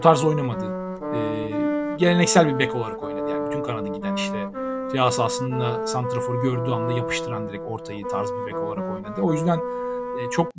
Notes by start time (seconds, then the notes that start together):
0.00 B3
0.50 F#3
0.99 D3
1.49 D4
1.99 A3
2.99 D3
4.00 G3
4.53 C4
4.99 B3
5.49 A3
6.00 B3
6.50 E3
8.01 B3
8.49 E3
8.75 F#3
9.03 G#3
9.25 E3
9.52 B3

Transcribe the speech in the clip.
tarz oynamadı. E, geleneksel bir bek olarak oynadı. Yani bütün kanadı giden işte ceza sahasında santraforu gördüğü anda yapıştıran direkt ortayı tarz bir bek olarak oynadı. O yüzden e, çok